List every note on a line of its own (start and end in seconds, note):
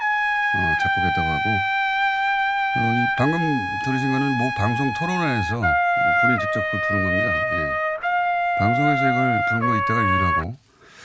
0.00 0.79 G#5
0.79 3.16 G5
3.16 5.56 G#5
5.61 6.37 F5
6.37 7.97 D#5
8.02 9.60 F5
9.60 10.40 C#5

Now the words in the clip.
어 작곡했다고 하고 어, 이 방금 들으신 거는 모 방송 토론회에서 어, 본인이 직접 그걸 부른 겁니다. 예. 방송에서 이걸 부른 거 이때가 유일하고